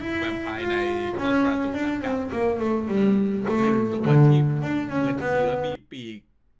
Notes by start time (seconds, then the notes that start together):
0.00 E4
0.56 F4
1.17 C#4
1.74 D4
2.01 C4
2.32 A#3
2.59 A3
2.88 G3
3.48 A3
4.05 D3
4.62 D4
4.89 C#4
5.20 B3